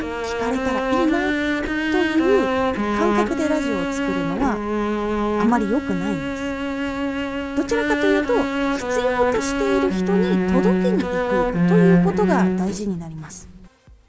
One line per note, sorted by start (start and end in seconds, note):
0.00 0.54 A#3
0.54 1.08 C4
1.08 1.63 D4
1.66 2.19 D#4
2.19 2.74 C4
2.76 3.27 G#3
3.27 4.37 C#4
4.43 5.49 G#3
5.49 7.69 C#4
7.69 8.24 D4
8.24 8.79 C#4
8.79 9.35 B3
9.36 9.89 C#4
9.89 10.99 F#3
11.01 11.53 B3
11.53 12.08 F3
12.13 12.68 F#3